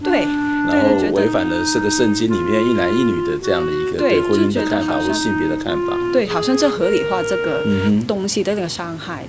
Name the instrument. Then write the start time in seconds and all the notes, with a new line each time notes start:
clarinet
0.00 D4
1.13 D#4
2.26 F4
3.40 F#4
3.95 F4
4.52 D#4
5.64 F4
6.24 G#4
6.78 A#4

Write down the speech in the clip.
对，然后违反了这个圣经里面一男一女的这样的一个对婚姻的看法或性别的看法。对，好像这合理化这个东西的那个伤害。